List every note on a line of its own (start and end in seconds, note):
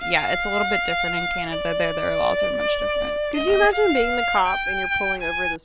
0.00 1.48 F5
1.51 3.33 D5
3.33 3.70 D#5
3.71 4.43 F5
4.43 5.18 G5
5.20 5.56 G#5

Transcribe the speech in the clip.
yeah, it's a little bit different in Canada. Their their laws are much different. Could you ours. imagine being the cop and you're pulling over this